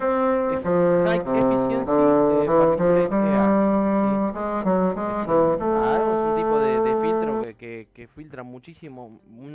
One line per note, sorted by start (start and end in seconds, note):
0.00 0.60 C4
0.64 1.23 F3
1.23 1.85 C3
1.86 2.46 D3
2.46 2.77 E3
2.77 3.08 F3
3.09 4.33 G3
4.33 4.64 G#3
4.64 4.95 F#3
4.95 5.25 G#3
5.25 5.56 E3
5.59 7.44 A3